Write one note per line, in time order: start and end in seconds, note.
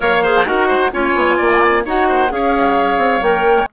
0.00 0.45 A#3
0.00 0.20 A#4
0.00 0.22 C#5
0.00 0.45 F5
0.22 0.45 G#4
0.22 0.45 C5
0.45 0.91 D#4
0.45 0.91 F#4
0.45 0.67 A#4
0.45 0.91 F#5
0.67 0.90 C5
0.91 1.14 C#4
0.91 1.83 F4
0.91 1.36 C#5
0.91 1.85 G#5
1.14 1.37 B3
1.36 1.85 A#3
1.36 1.83 D5
1.85 2.31 D#4
1.85 2.28 F#4
1.85 2.07 C#5
1.85 2.32 F#5
2.07 2.30 C5
2.28 2.97 C#4
2.28 3.20 G#4
2.28 3.23 F5
2.34 3.66 C#5
2.97 3.20 C4
3.21 3.66 A#3
3.21 3.66 A#4
3.21 3.66 G5